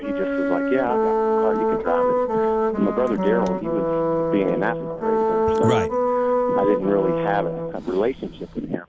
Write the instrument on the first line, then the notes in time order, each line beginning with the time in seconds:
bassoon
0.00 C#4
0.87 A3
1.83 B3
2.27 A3
2.71 G#3
3.16 F#3
3.61 E3
5.00 A3
5.88 B3
6.80 E3